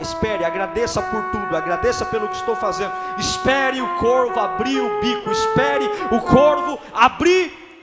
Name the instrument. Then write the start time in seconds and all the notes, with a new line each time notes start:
trombone
0.00 E4
0.97 F#4
3.78 F4
4.27 F#4
4.73 G#4
5.25 A4
5.73 G#4
5.98 F#4
6.25 F4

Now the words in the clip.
espere. Agradeça por tudo. Agradeça pelo que estou fazendo. Espere o corvo corvo abrir o bico. Espere o corvo abrir